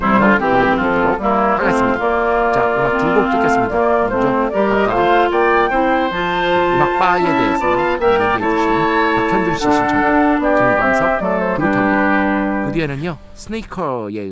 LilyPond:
<<
  \new Staff \with { instrumentName = "flute" } { \time 4/4 \tempo 4 = 150 c''4 g'4 a'4 ais'4 | c''4 d''2.~ | d''16 f''4 d''4 c''4 d''8 dis''16~ | dis''16 f''4 g''2 a''8.~ |
a''1 | g''4 a''2. | fis''2 d''4 e''4 | d''8 c''8 b'2. | }
  \new Staff \with { instrumentName = "oboe" } { \time 4/4 e'8 f'8 g'4 f'4 e'4 | f'1~ | f'2.~ f'16 ais'8.~ | ais'16 c''4 d''4 c''4.~ c''16~ |
c''2 e''4 d''8 f''8 | e''8 d''8 cis''2. | a'2 g'2 | a'4 g'2. | }
  \new Staff \with { instrumentName = "clarinet" } { \time 4/4 g4 c'2 ais4 | c'4 ais2~ ais16 c'8.~ | c'4~ c'16 ais4 c'4 g'8.~ | g'16 f'2 e'4 f'8.~ |
f'2 e'4 f'4 | ais'4 e'2. | d'2. c'4 | a4 d'2. | }
  \new Staff \with { instrumentName = "bassoon" } { \time 4/4 c8 d8 e4 f4 g4 | a4 ais2.~ | ais16 a4 ais4 a4 g8.~ | g16 a4 ais4 c'4 f8.~ |
f4~ f16 f'8. cis'4 b4 | ais4 a2. | d4 d'4 b4 c'4 | fis4 g2. | }
>>